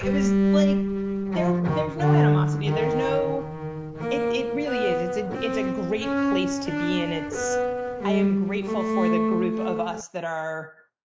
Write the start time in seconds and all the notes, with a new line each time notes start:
0.01 G3
1.33 F3
1.67 D#3
2.00 D3
2.67 D#3
4.00 A#3
4.65 B3
5.34 C4
6.00 C#4
6.65 D4
7.34 B3
8.01 G3
8.67 A3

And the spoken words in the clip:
It was like there there's no animosity. There's no. It it really is. It's a it's a great place to be, and it's. I am grateful for the group of us that are